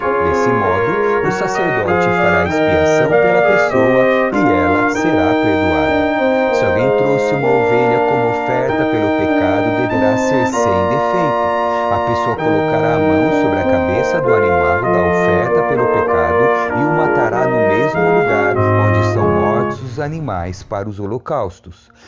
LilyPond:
<<
  \new Staff \with { instrumentName = "trumpet" } { \time 4/4 \tempo 4 = 97 cis''2~ cis''8 dis''8 f''4 | g''4 f''4 dis''4 f''4 | g''2. f''4~ | f''2 g''2 |
a''4 ais''2. | g''2. f''4 | dis''4 d''8 c''8 d''4 ais'4 | dis''4 f''4 dis''4 cis''4 | }
  \new Staff \with { instrumentName = "horn" } { \time 4/4 gis'4 ais'2 c''8 d''8 | dis''4 d''4 c''4 ais'4~ | ais'2 c''2 | ais'1 |
c''4 d''2. | ais'2 c''2 | a'4 ais'8 a'8 ais'4 f'4 | ais'4 gis'8 fis'4 f'4. | }
  \new Staff \with { instrumentName = "trombone" } { \time 4/4 f'2 fis'4 gis'4 | ais'4. gis'8 g'4 f'4 | dis'1 | d'2 dis'2~ |
dis'4 f'2. | dis'2. f'4~ | f'4. dis'8 f'4 d'4 | dis'4. cis'8 c'4 gis4 | }
  \new Staff \with { instrumentName = "tuba" } { \time 4/4 cis'8 c'8 ais8 gis8 fis4 f4 | dis4 ais4 c'4 d'4 | dis'4. d'8 c'8 ais8 gis4 | ais2 dis'4 d'4 |
c'4 ais2. | dis4 dis'8 d'8 c'8 ais8 a4 | f4 ais2~ ais8 gis8 | fis4 gis4 gis,4 cis4 | }
>>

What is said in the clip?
Desse modo, o sacerdote fará expiação pela pessoa e ela será perdoada. Se alguém trouxe uma ovelha como oferta pelo pecado, deverá ser sem defeito. A pessoa colocará a mão sobre a cabeça do animal da oferta pelo pecado e o matará no mesmo lugar onde são mortos os animais para os holocaustos.